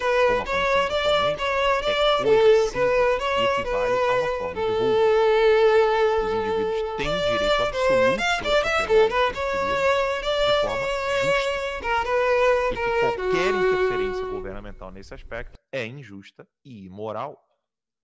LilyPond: \new Staff \with { instrumentName = "violin" } { \time 4/4 \tempo 4 = 132 b'4 cis''4 d''4 cis''4 | d''4 a'4 b'4 cis''4 | b'2 a'2~ | a'2.~ a'8 d''8~ |
d''4 c''4 f''8 d''8 e''8 a'8 | b'8 cis''2 d''4 cis''8~ | cis''2 ais'8 b'4. | ais'4 fis'2. | }